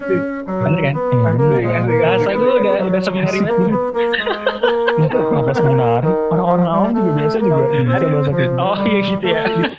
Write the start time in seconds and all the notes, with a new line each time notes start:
0.00 C#4
0.46 F#3
0.92 B3
1.37 A#3
1.63 G#3
1.86 A#3
2.32 B3
2.78 F#3
3.23 G#3
3.47 A#3
3.69 B3
3.93 A#3
4.17 G#3
4.60 A#3
5.10 D#3
5.53 A#3
6.01 D#3
6.44 F3
6.72 G3
6.93 A3
7.39 A#3
7.86 C4
8.30 F3
8.75 G3
9.22 A3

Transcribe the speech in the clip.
bener kan Eh, bener. Bahasa gue udah udah seminari banget. Kenapa seminari? Orang-orang awam juga biasa juga bisa bahasa kayak gitu. Oh iya gitu ya.